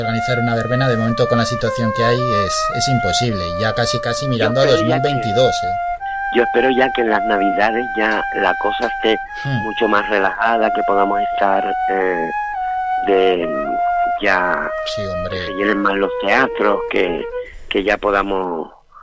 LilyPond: \new Staff \with { instrumentName = "flute" } { \time 4/4 \tempo 4 = 110 f''4 dis''4 d''4 c''4 | d''8 dis''8 f''4 d''2 | dis''4 f''2 g''4~ | g''4 f''4 g''2~ |
g''4 gis''2 f''4~ | f''4 fis''4 gis''4 fis''4 | f''8 dis''8 f''4 dis''2 | cis''4 b'4 ais'4 gis'8 ais'16 b'16 | }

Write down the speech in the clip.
organizar una verbena, de momento con la situación que hay es, es imposible, ya casi casi mirando a espero ya 2022, ¿eh? Yo espero ya que en las navidades ya la cosa esté Hmm. mucho más relajada, que podamos estar eh, de ya Sí, hombre. que se llenen más los teatros, que, que ya podamos